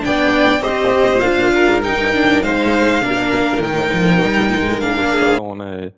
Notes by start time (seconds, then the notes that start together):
0.00 B3 D4 D5 G5
0.59 C4 G4 C5 D#5
1.20 D4 F4 F5
1.54 A#4
1.82 D#4 G5
2.13 D4
2.42 G#3 D#4 C5 F5
3.02 A#3 D4 A#4
3.59 D#3 G5
3.66 D#4
3.93 F3
4.23 G3
4.55 G#3
4.80 A#3 D4 F5
5.11 G#4